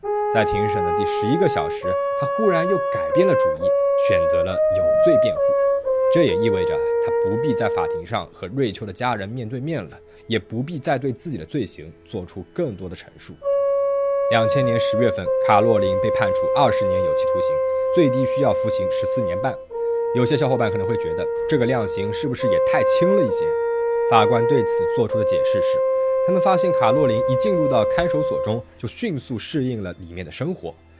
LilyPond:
\new Staff \with { instrumentName = "horn" } { \time 4/4 \tempo 4 = 67 gis'2 cis''4. c''8 | cis''4 dis''4 cis''8 c''8 ais'4~ | ais'4 gis'2.~ | gis'2. cis''4~ |
cis''4 c''2.~ | c''2 ais'2~ | ais'4 c''4 ais'2 | c''1 | }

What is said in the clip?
在庭审的第十一个小时，他忽然又改变了主意，选择了有罪辩护。这也意味着他不必在法庭上和瑞秋的家人面对面了，也不必再对自己的罪行做出更多的陈述。两千年十月份，卡洛琳被判处二十年有期徒刑，最低需要服刑十四年半。有些小伙伴可能会觉得这个量刑是不是也太轻了一些？法官对此做出的解释是，他们发现卡洛琳一进入到看守所中，就迅速适应了里面的生活，